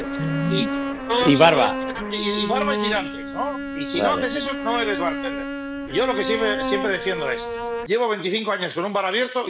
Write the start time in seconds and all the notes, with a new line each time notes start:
0.00 C#4
0.96 C4
1.98 G#3
2.94 C#4
5.91 C4
6.89 A#3